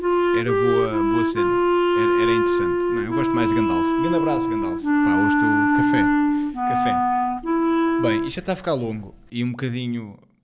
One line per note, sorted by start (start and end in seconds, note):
0.00 0.43 F4
0.44 0.88 G4
0.89 1.32 E4
1.33 3.07 F4
3.07 4.81 E4
4.81 6.52 D4
6.52 7.39 B3
7.43 8.30 E4